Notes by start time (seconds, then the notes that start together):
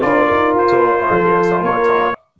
0.00 D4 F4 A#4 D5
0.30 D#4
0.54 F4 C5
1.07 F3 A4
1.59 A#3 A#4 C#5